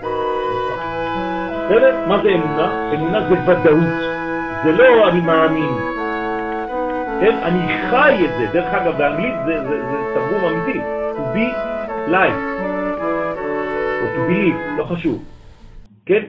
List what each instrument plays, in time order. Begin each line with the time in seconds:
0.00 bassoon D#3, clarinet F#4, oboe B4, flute B5
0.73 bassoon E3, clarinet E4, flute G#5
1.14 bassoon F#3
1.48 bassoon G#3, flute E5
2.25 bassoon A3, oboe C#5, flute F#5
2.97 bassoon B3, clarinet D#4, oboe B4
3.69 bassoon E3, clarinet E4, flute G#5
4.47 bassoon E4
4.82 bassoon D#4
5.22 bassoon C#4, oboe C#5
5.56 bassoon B3
5.95 bassoon A3, flute F#5
6.67 bassoon B3, clarinet D#4, oboe B4
7.05 bassoon A3, clarinet C#4
7.43 bassoon G#3, clarinet D#4
7.81 bassoon F#3
8.13 bassoon E3, clarinet E4, flute G#5
8.53 flute F#5
8.91 bassoon G#3, flute E5
9.63 bassoon A3, oboe A4, flute C#5
10.76 flute D5
11.13 oboe B4, flute E5
11.50 bassoon G#3
11.87 bassoon A3, oboe A4, flute C#5
12.25 bassoon C#4
12.57 bassoon F#3, clarinet D4, flute D5
12.97 bassoon E3, clarinet E4, oboe G#4
13.33 bassoon D3, clarinet F#4, oboe A4, flute C#5
13.73 flute B4
14.12 bassoon E3, clarinet E4
14.48 oboe G#4
14.63 clarinet D4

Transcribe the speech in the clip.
תרופה. בסדר? מה זה אמונה? אמונה זה ודאות. זה לא אני מאמין. כן? אני חי את זה. דרך אגב, באנגלית זה, זה, זה תרגום אמיתי. To be life. או to believe, לא חשוב. כן?